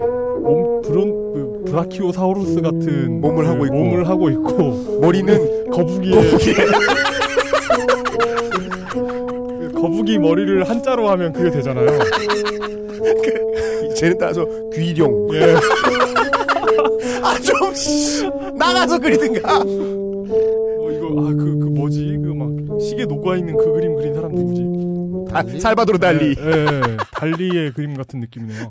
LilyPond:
\new Staff \with { instrumentName = "tuba" } { \time 4/4 \tempo 4 = 74 b8 ais8 gis4 fis4 e4 | b8 cis'8 dis'8 b8 gis8 a8 b8 a8 | gis8 cis'4 b8 ais8 fis8 b4 | e'8 d'8 cis'4 b8 a8 gis4 |
a2~ a8 gis8 a8 b8 | cis'8 a8 b8 cis'8 d'8 cis'8 b8 a8 | g4 a4 d2 | gis4 a4 f4 fis4 | }